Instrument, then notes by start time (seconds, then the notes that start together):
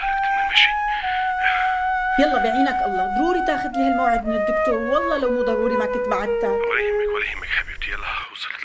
flute
0.00 G5
0.52 G#5
1.00 F#5
3.72 F5
4.23 D#5
4.71 C#5
5.23 B4
6.24 A#4
6.73 G#4